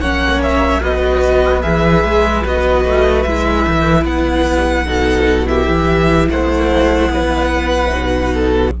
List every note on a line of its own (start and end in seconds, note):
0.00 0.81 A#3
0.00 0.80 C#4
0.00 0.81 C#5
0.00 0.41 F#5
0.42 0.83 E5
0.80 1.64 B3
0.80 1.61 F#4
0.80 4.86 B4
0.80 1.62 D#5
1.62 2.04 E3
1.62 2.43 G#4
1.62 2.43 E5
2.04 2.44 G#3
2.45 2.84 B3
2.45 3.27 F#4
2.45 3.22 D#5
2.84 3.25 A3
3.22 3.66 G#3
3.22 4.85 E4
3.22 4.03 E5
3.67 4.04 E3
4.04 4.85 B3
4.04 5.47 F#5
4.85 5.67 B2
4.85 5.44 D#4
4.85 5.47 A4
5.44 7.87 E4
5.44 6.29 G4
5.44 6.28 E5
5.67 6.28 E3
6.29 7.09 A3
6.29 7.11 C5
6.29 8.71 F#5
7.09 7.90 B3
7.09 8.33 B4
7.90 8.71 B2
7.90 8.71 D#4
8.33 8.71 A4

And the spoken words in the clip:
tuvimos jornada media semana, tuvimos jornada el fin de semana, empezó, empezó ayer, ya no sé dónde Hay un estamos. tema complicado, Jules. Yo creo